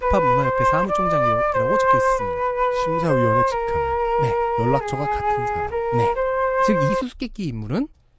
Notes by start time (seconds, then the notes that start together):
0.01 B4
0.42 C5
0.88 D5
1.53 C5
2.18 B4
3.08 C5
3.51 A#4
4.80 G#4
5.71 A#4
6.15 C5